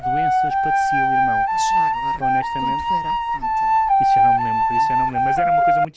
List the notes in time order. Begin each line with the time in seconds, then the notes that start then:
0.00 F#5
0.49 G5
1.46 A5
1.92 A#5
2.20 G5
2.41 A#5
3.41 A5
3.88 G5
4.37 A5
5.13 G5
5.36 F5